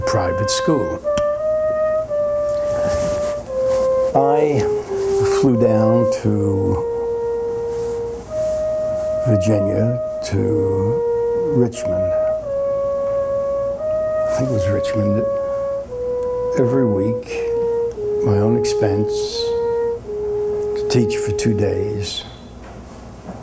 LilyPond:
\new Staff \with { instrumentName = "horn" } { \time 4/4 \tempo 4 = 87 c''4. d''8 dis''4 d''4~ | d''4 c''4 ais'8 gis'8 g'4 | c''4 ais'2. | dis''2. ais'4~ |
ais'4 dis''4 cis''2 | dis''4 cis''2 b'4~ | b'4 ais'4 gis'2 | ais'4 gis'2. | }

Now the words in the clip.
private school. I flew down to Virginia to Richmond. I think it was Richmond. Every week, my own expense, to teach for two days.